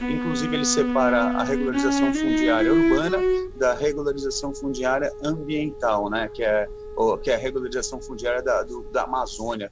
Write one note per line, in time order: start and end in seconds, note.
0.00 1.73 B3
1.73 2.15 C#4
2.15 2.58 D#4
2.58 3.01 E4
3.03 3.46 F#4
3.46 9.54 G#4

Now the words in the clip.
Inclusive, ele separa a regularização fundiária urbana da regularização fundiária ambiental, né, que é que é a regularização fundiária da, do, da Amazônia,